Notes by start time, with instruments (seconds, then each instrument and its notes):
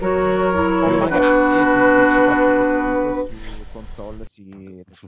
0.00 bassoon F#3, clarinet F#4, oboe A#4, flute C#5
0.53 clarinet E4
1.08 bassoon B3, clarinet D4, oboe F#4, flute B4